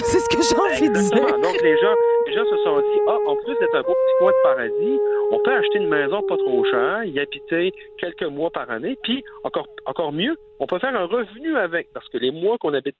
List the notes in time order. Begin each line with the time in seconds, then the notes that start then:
0.00 A#4
0.76 G#4
1.53 A#4
2.28 G#4
3.44 A#4
3.83 C5
4.62 G#4
6.17 G4
6.93 G#4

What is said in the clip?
C'est ce que j'ai envie de dire. Donc, les gens, les gens se sont dit, ah, en plus d'être un beau petit coin de paradis, on peut acheter une maison pas trop chère, y habiter quelques mois par année, puis encore, encore mieux, on peut faire un revenu avec, parce que les mois qu'on n'habite